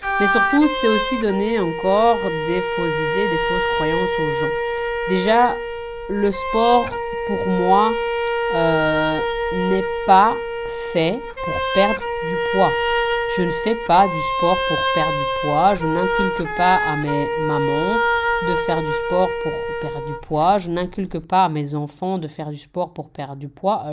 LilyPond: \new Staff \with { instrumentName = "oboe" } { \time 4/4 \tempo 4 = 95 g'4 c''4 ais'2~ | ais'1~ | ais'2 c''4 ais'4~ | ais'1~ |
ais'2 c''4 ais'4~ | ais'2 c''2~ | c''4 ais'4 gis'4 ais'4~ | ais'1 | }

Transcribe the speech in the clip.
Mais surtout, c'est aussi donner encore des fausses idées, des fausses croyances aux gens. Déjà, le sport, pour moi, n'est pas fait pour perdre du poids. Je ne fais pas du sport pour perdre du poids. Je n'inculque pas à mes mamans de faire du sport pour perdre du poids. Je n'inculque pas à mes enfants de faire du sport pour perdre du poids.